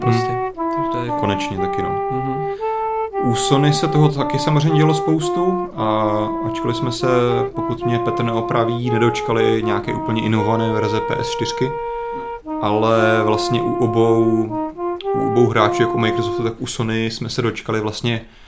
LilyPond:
\new Staff \with { instrumentName = "saxophone" } { \time 4/4 \tempo 4 = 116 fis'4 e'4 d'4 g'4~ | g'4 a'4 g'2 | d'4 g'4 f'4 e'4~ | e'4. f'8 g'8 e'8 f'4~ |
f'4 gis'4 g'8 f'8 dis'4 | ais'1 | dis'4 f'2. | dis'8 f'8 g'4 f'2 | }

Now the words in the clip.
prostě. Hmm. Takže to je jako... Konečně taky, no. Mhm. U Sony se toho taky samozřejmě dělo spoustu a ačkoliv jsme se, pokud mě Petr neopraví, nedočkali nějaké úplně inovované verze PS4, No. ale vlastně u obou, u obou hráčů, jako u Microsoftu, tak u Sony jsme se dočkali vlastně